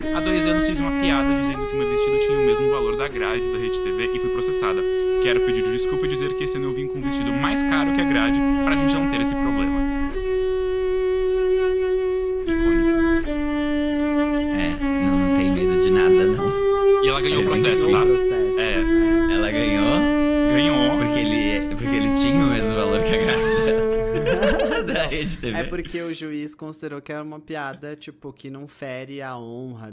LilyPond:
\new Staff \with { instrumentName = "viola" } { \time 4/4 \tempo 4 = 77 dis'4 cis'4 gis'2 | fis'1~ | fis'4 cis'2.~ | cis'4 fis'2. |
e'4 d'2 cis'4 | fis'4 g'4 fis'2 | e'4 d'2. | cis'4 a2. | }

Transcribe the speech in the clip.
Há dois anos fiz uma piada dizendo que o meu vestido tinha o mesmo valor da grade da Rede TV e fui processada. Quero pedir desculpa e dizer que esse ano eu vim com um vestido mais caro que a grade pra gente não ter esse problema. Icônica. É, não tem medo de nada, não. E ela ganhou o processo, ganhou o tá? processo. É. é. Ela ganhou Ganhou. porque ele, porque ele tinha o mesmo valor que a grade da, da Rede TV. É porque o juiz considerou que era uma piada, tipo, que não fere a honra